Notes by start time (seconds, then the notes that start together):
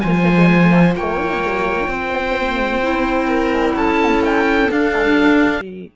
0.00 F3 F4 C5 G#5
0.95 A#3 C#5 G5
1.87 C4 C5
2.83 E4
3.27 A#4
3.75 C#4 A4 A5
4.24 G5
4.70 D4 F5